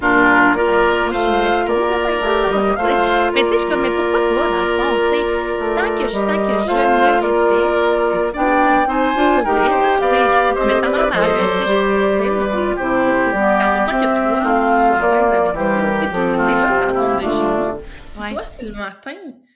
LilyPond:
<<
  \new Staff \with { instrumentName = "flute" } { \time 4/4 \tempo 4 = 108 ais'4 d''4 f''4 d''4~ | d''8 dis''8 f''4 d''2~ | d''2. dis''4 | f''4 d''2 g''4 |
gis''4 g''4 f''4 dis''8 d''8 | dis''8 d''2~ d''8 c''4 | d''4 e''4 f''4 d''4 | c''8 ais'8 a'4 g'4 f'4 | }
  \new Staff \with { instrumentName = "oboe" } { \time 4/4 f'4 ais'4 c''4 ais'4~ | ais'4 c''4 ais'2~ | ais'1 | c''4 ais'2 d''4 |
c''4 ais'8 c''8 d''4 c''8 b'8 | c''2 b'4 g'4~ | g'2 f'2 | g'4. f'4 e'8 d'4 | }
  \new Staff \with { instrumentName = "clarinet" } { \time 4/4 d'4 f'2. | g'4 f'2.~ | f'2. g'4 | f'2. d'4 |
dis'8 f'8 g'2. | a'4 g'4. f'8 e'4 | b4 c'2 ais4 | g4 c'4. ais8 a4 | }
  \new Staff \with { instrumentName = "bassoon" } { \time 4/4 ais,4 ais4 a4 ais4 | a8 g8 a4 ais2~ | ais2 a4 g4 | a4 ais2 b4 |
c'8 d'8 dis'4 b4 c'4 | f8 fis8 g2 c4 | g4 c'4 a4 ais4 | e4 f4 c4 d4 | }
>>